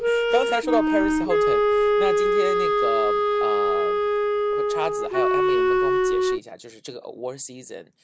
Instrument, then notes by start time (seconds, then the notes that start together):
clarinet
0.00 A#4
0.63 D#4
1.26 G#4
5.10 F#4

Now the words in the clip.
刚才说到 Paris Hilton，那今天那个呃 和叉子还有 Emily 能不能跟我们解释一下，就是这个 Award Season